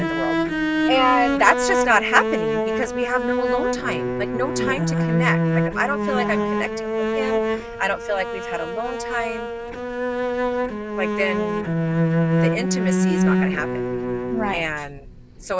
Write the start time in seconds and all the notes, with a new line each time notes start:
0.00 E4
0.48 D#4
0.93 C#4
1.43 B3
1.88 A3
2.84 B3
3.78 B2
4.77 E3
5.71 G#3
6.65 A3
7.58 A#3
9.74 B3
10.69 G#3
11.65 E3
12.57 F#3
13.55 B2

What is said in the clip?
in the world. And that's just not happening because we have no alone time, like no time yeah. to connect. Like if I don't feel yeah. like I'm connecting with him, I don't feel like we've had alone time, like then the intimacy is not going to happen. Right. And so